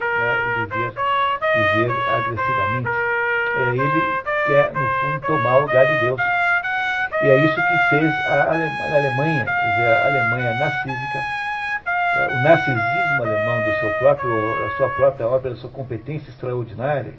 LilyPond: \new Staff \with { instrumentName = "trumpet" } { \time 4/4 \tempo 4 = 127 ais'4. c''8 cis''4 dis''4 | cis''4 c''4 ais'2 | c''4 d''4 c''4 cis''4 | dis''4 f''4 fis''4 dis''4 |
f''4 fis''4 gis''2 | f''2 fis''4 gis''4~ | gis''4 f''4 fis''4 f''4 | dis''2 cis''2 | }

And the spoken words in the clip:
né, viver, viver agressivamente. É, ele quer, no fundo, tomar o lugar de Deus. E é isso que fez a Alemanha, dizer, a Alemanha narcísica, é, o narcisismo alemão do seu próprio, da sua própria obra, da sua competência extraordinária.